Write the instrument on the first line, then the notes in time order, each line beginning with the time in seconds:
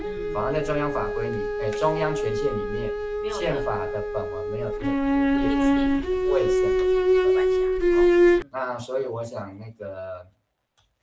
viola
0.00 G#4
4.82 C#4
6.03 F#4
7.80 F4